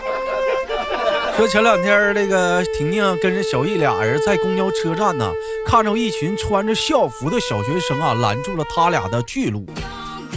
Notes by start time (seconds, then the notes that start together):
0.00 C5
0.69 D5
1.33 C5
2.00 A4
7.25 B4
8.60 A#4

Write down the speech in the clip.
说前两天那个婷婷跟着小易俩人在公交车站呢，看着一群穿着校服的小学生啊，拦住了他俩的去路。